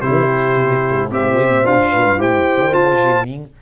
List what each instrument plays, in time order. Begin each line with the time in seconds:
0.00 tuba C3, trombone E4, horn G4, trumpet C5
1.10 tuba C4, trombone G4, horn C5, trumpet E5
1.64 tuba D4, trombone F4, trumpet F5
1.90 horn B4
2.16 tuba E4, trombone G4, horn C5, trumpet G5
2.71 trombone F4, tuba F4, trumpet A5